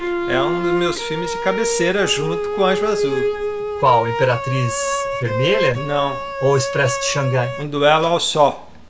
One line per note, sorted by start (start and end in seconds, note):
0.00 0.95 F4
0.97 1.92 A#4
1.96 3.84 G#4
3.84 4.29 A#4
4.29 5.24 C#5
5.26 5.74 C5
5.74 7.65 C#5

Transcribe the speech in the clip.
é um dos meus filmes de cabeceira junto com Anjo Azul. Qual? Imperatriz Vermelha? Não. Ou Expresso de Xangai? Um duelo ao sol.